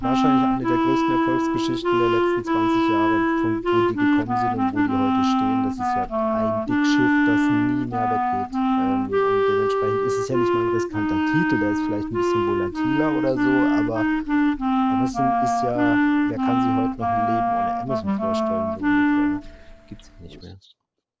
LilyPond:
\new Staff \with { instrumentName = "clarinet" } { \time 4/4 \tempo 4 = 99 c'4 e'2 f'4 | e'2 f'8 d'8 b8 c'16 d'16 | c'4. b8 a4 d'4~ | d'4 b4 c'4 g'4~ |
g'4 f'4 dis'2 | f'4 dis'4 d'4 dis'8 d'8 | c'4 ais4 d'4 c'4 | ais4. a16 g16 a4 d'4 | }